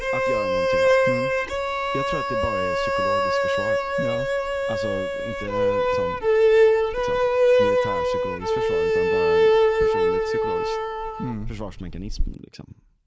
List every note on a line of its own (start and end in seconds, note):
0.00 1.46 C5
1.48 5.47 C#5
5.47 6.20 B4
6.20 6.93 A4
6.93 8.39 B4
8.39 11.31 A4